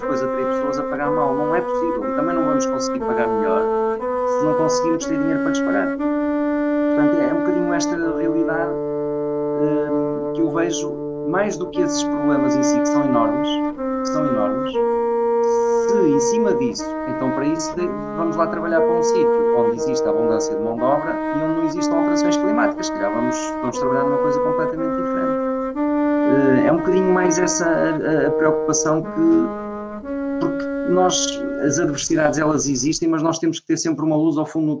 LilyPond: \new Staff \with { instrumentName = "bassoon" } { \time 4/4 \tempo 4 = 60 c'4 b4 c'4 a4 | b4 cis'4 d'2 | d2.~ d8. d'16~ | d'4.~ d'16 c'4 ais4~ ais16~ |
ais8. dis'4 gis4 ais4 dis16~ | dis8. dis'4 d'4 dis'4 b16~ | b8. c'4 d'4 dis'4~ dis'16 | dis4 gis4 cis'2 | }